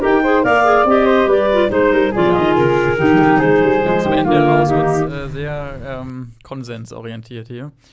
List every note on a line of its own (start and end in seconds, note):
0.00 0.44 D#4
0.00 0.21 G4
0.00 0.21 A#4
0.00 0.43 G5
0.23 0.42 G#4
0.23 0.44 C5
0.42 0.85 A#3
0.42 0.64 A#4
0.42 1.06 D5
0.42 0.85 F5
0.64 0.85 G#4
0.85 1.26 C4
0.85 1.50 G4
0.85 1.30 D#5
1.06 1.27 C5
1.26 1.68 G3
1.26 1.69 B4
1.26 1.70 D5
1.52 1.68 F4
1.68 1.91 G#3
1.68 2.10 D#4
1.68 2.12 C5
1.68 1.92 C5
1.91 2.12 G3
1.91 2.11 A#4
2.11 2.37 F3
2.11 2.96 F4
2.11 2.96 G#4
2.11 2.33 D5
2.33 2.58 D#3
2.33 2.54 D#5
2.56 3.00 C#3
2.56 3.38 A#4
2.96 3.41 D#3
2.96 3.81 D#4
2.96 3.39 G4
3.38 3.62 G#3
3.38 4.02 G#4
3.38 4.23 C5
3.62 3.83 G3
3.82 4.04 F3
3.82 4.24 G#3
4.03 4.26 D#3
4.03 4.24 G4
4.24 4.66 D3
4.24 5.08 A#3
4.24 4.67 F4
4.24 4.67 A#4
4.66 5.08 D#3
4.66 5.10 D#4
4.66 5.09 G4